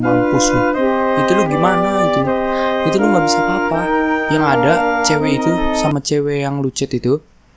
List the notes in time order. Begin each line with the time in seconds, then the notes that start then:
0.00 D4 F4 B4 F5
0.73 C4 G4 C5 D#5
1.48 B3 D5
2.22 C4 C5 D#5
2.96 D4 F4 A#4 F5
3.73 D#4 G5
4.46 A#3 D4 F5
5.19 C4 D#4 D#5
5.56 A4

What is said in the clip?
mampus lu. Itu lu gimana itu? Itu lu nggak bisa apa-apa yang ada cewek itu sama cewek yang lu chat itu.